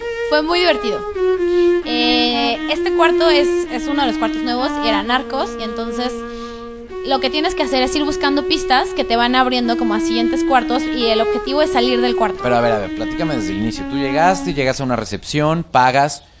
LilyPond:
\new Staff \with { instrumentName = "viola" } { \time 4/4 \tempo 4 = 131 ais'4 gis'4. fis'8 f'4 | dis'4 cis'8 dis'8 f'2 | dis'2 d'4 ais4~ | ais2. fis'4~ |
fis'1~ | fis'4 e'2 dis'4 | gis'4 fis'2 g'8 gis'8 | dis'2 cis'2 | }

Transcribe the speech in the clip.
Fue muy divertido. Eh, este cuarto es, es uno de los cuartos nuevos, era Narcos, y entonces lo que tienes que hacer es ir buscando pistas que te van abriendo como a siguientes cuartos y el objetivo es salir del cuarto. Pero a ver, a ver, platícame desde el inicio. Tú llegaste, llegas a una recepción, pagas,